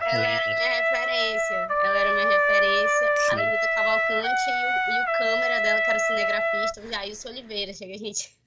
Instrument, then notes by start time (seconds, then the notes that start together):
trumpet
0.00 E5
1.69 D5
3.37 E5
4.23 F#5
5.06 E5